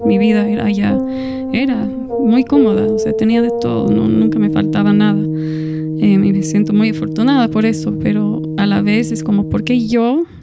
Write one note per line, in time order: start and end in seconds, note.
0.00 0.82 A#3
0.87 2.09 C4
2.09 2.50 A#3
2.51 3.30 A3
3.30 4.12 A#3
4.14 9.89 D#3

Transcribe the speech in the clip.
mi vida era ya, era muy cómoda, o sea, tenía de todo, no, nunca me faltaba nada. Eh, me siento muy afortunada por eso, pero a la vez es como, ¿por qué yo